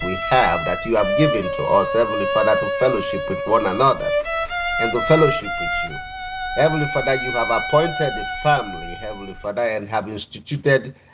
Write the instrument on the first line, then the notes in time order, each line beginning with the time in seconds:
violin
0.00 E5
0.97 D5
1.41 C#5
3.99 D5
4.24 E5
4.49 F5
4.95 E5
5.44 F5
5.89 F#5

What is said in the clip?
we have, that you have given to us, Heavenly Father, to fellowship with one another and to fellowship with you. Heavenly Father, you have appointed a family, Heavenly Father, and have instituted,